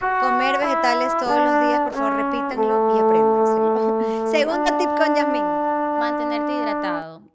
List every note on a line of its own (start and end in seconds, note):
0.01 0.62 F#4
0.62 1.26 E4
1.28 1.92 D4
1.93 2.54 C#4
2.54 4.46 A3
4.50 7.02 D4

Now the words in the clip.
Comer vegetales todos los días, por favor, repítanlo y apréndanselo. Segundo tip con Yasmín. Mantenerte hidratado.